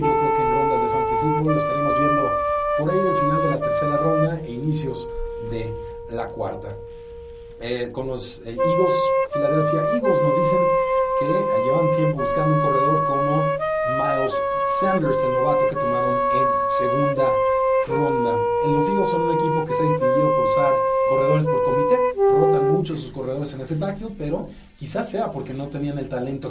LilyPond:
\new Staff \with { instrumentName = "saxophone" } { \time 4/4 \tempo 4 = 84 a'2 d''2 | cis''4 d''4 ais'2~ | ais'1 | c''4 d''4 c''2~ |
c''4 cis''2 dis''4 | cis''4 c''4 cis''2 | c''4 ais'2~ ais'8 b'8 | c''2 b'4 g'4 | }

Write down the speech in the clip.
Yo creo que en rondas de fantasy fútbol lo estaremos viendo por ahí del final de la tercera ronda e inicios de la cuarta. Eh, con los eh, Eagles, Philadelphia Eagles nos dicen que llevan tiempo buscando un corredor como Miles Sanders, el novato que tomaron en segunda ronda. En los Eagles son un equipo que se ha distinguido por usar corredores por comité, rotan mucho sus corredores en ese backfield, pero quizás sea porque no tenían el talento